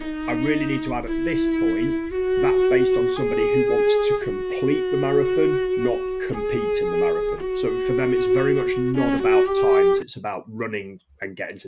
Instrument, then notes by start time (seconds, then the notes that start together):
viola
0.00 D#4
1.07 E4
2.11 F#4
3.16 G#4
4.21 F#4
6.33 G#4
7.40 F#4
8.94 C#4
9.19 F#4
9.45 G4